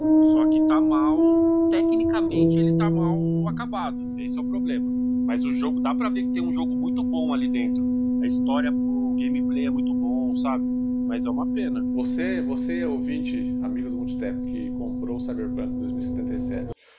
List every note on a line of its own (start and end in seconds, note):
0.00 1.15 D#4
1.15 2.31 E4
2.32 3.47 E3
3.47 16.73 B3